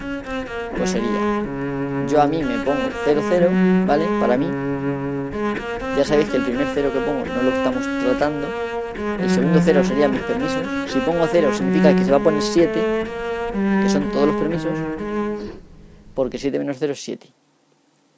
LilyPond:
\new Staff \with { instrumentName = "cello" } { \time 4/4 \tempo 4 = 124 cis'8 c'8 ais8 fis8 gis4 cis4~ | cis4 cis'8 c'8 ais8 gis8 fis4 | gis4 cis2 gis8 ais8 | c'8 gis8 cis'8 c'8 ais4 c'4 |
cis'4 ais4. gis8 fis8 f8 | fis8 gis8 ais8 c'8 cis'8 c'8 ais8 gis8 | fis4 gis4 a4 ais4 | g4 gis4 dis4 gis4 | }